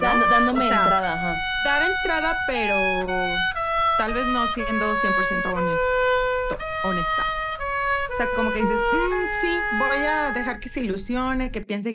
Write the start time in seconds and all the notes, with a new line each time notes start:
0.00 D5
0.54 E5
1.02 F#5
2.53 G#5
3.07 F#5
3.54 E5
4.07 D#5
4.58 C#5
5.55 B4
6.59 D#5
7.58 C#5
8.09 B4
8.59 A#4
9.09 G#4